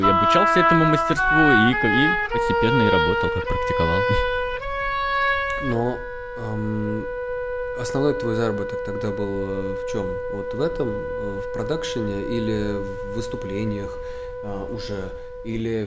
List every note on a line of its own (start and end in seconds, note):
0.01 1.15 E4
1.15 1.71 F#4
1.71 2.29 G#4
2.30 3.45 A#4
3.45 4.60 B4
4.60 5.74 C#5
5.74 15.55 B4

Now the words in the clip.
и обучался этому мастерству, и, и постепенно и работал, как практиковал. Но эм, основной твой заработок тогда был э, в чем? Вот в этом, э, в продакшене или в выступлениях э, уже? Или